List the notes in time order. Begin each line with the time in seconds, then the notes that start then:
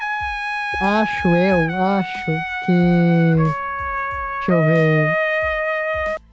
0.00 G#5
1.68 F#5
3.37 C#5
4.49 D#5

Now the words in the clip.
Acho, eu acho que. Deixa eu ver.